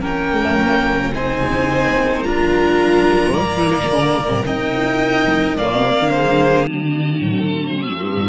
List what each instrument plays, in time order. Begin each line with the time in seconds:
0.00 cello A#3, viola C#4, violin A#4 G5
1.14 cello C4, viola D#4, violin C5 G#5
2.23 cello D4, viola F4, violin A#4 A#5
3.31 cello A#3, violin D5
3.38 viola A#4
4.45 cello D#4, violin D#5 G5
5.56 cello A#3, violin D5 F5
6.09 viola G#4, violin C5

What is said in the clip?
la mer des reflets changeants sous la pluie.